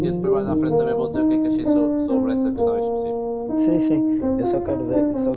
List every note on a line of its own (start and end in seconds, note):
0.00 0.22 F3
0.22 0.45 G3
0.47 0.69 D#3
0.69 1.13 A#3
1.13 1.60 D#4
1.64 2.08 D4
2.08 2.54 C4
2.57 3.48 A#3
3.48 4.18 D#4
4.21 4.42 C4
4.42 4.65 F4
4.66 4.89 D#4
4.92 5.13 D4
5.13 5.34 C4